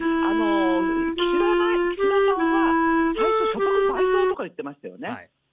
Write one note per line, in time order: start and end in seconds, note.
0.00 1.16 E4
1.16 1.95 F4
1.97 2.36 G4
2.36 3.15 E4
3.15 3.54 A4
3.57 3.93 G4
3.93 4.33 F#4